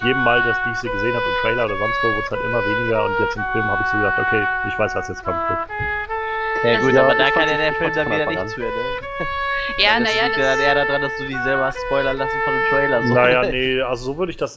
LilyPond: \new Staff \with { instrumentName = "oboe" } { \time 4/4 \tempo 4 = 143 fis'2 b'2 | cis''4. b'4. ais'4 | fis'1~ | fis'8 e'4 gis'4 a'4.~ |
a'1~ | a'8 b'4 cis''2 a'8~ | a'2. fis'4 | b'4 a'2. | }